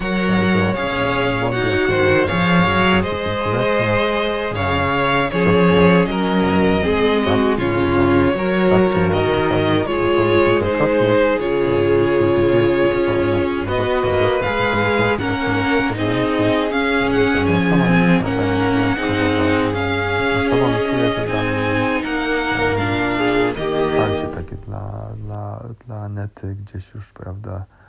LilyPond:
<<
  \new Staff \with { instrumentName = "violin" } { \time 4/4 \tempo 4 = 79 fis''4 f''4 fis''4 f''4 | dis''2 f''4 cis''4 | dis''2 cis''2 | dis''4 cis''4 c''4 cis''4~ |
cis''2 dis''4 f''4 | fis''4 dis''4 f''8 fis''8 gis''4 | fis''2 f''4 dis''4 | gis''4 fis''4 f''4 dis''4 | }
  \new Staff \with { instrumentName = "violin" } { \time 4/4 cis''2~ cis''8 c''8 cis''4 | c''2 cis''4 gis'4 | ais'4 gis'8 fis'8 f'4 ais'4~ | ais'4 gis'2.~ |
gis'2 b'2 | ais'4 gis'2. | ais'4 gis'2.~ | gis'4 ais'4. gis'8 g'4 | }
  \new Staff \with { instrumentName = "viola" } { \time 4/4 ais'4 gis'4 fis'4 gis'4~ | gis'2. cis'4~ | cis'4 c'4 cis'4 fis'4~ | fis'4 f'4 dis'4 f'4~ |
f'2 fis'4 gis'4 | cis'4 dis'4 cis'4. c'8 | cis'4 dis'4 cis'2 | dis'2 d'4 ais4 | }
  \new Staff \with { instrumentName = "cello" } { \time 4/4 fis4 cis'4 dis'8 dis8 f8 fis8 | gis2 cis4 f4 | fis4 gis4 cis4 fis8. f16 | dis4 gis2 cis4~ |
cis4 cis'4 b8 ais8 gis4 | ais4 c'4 cis'4 f4 | ais4 c'4 cis'2 | c'4 ais4 ais,4 dis4 | }
>>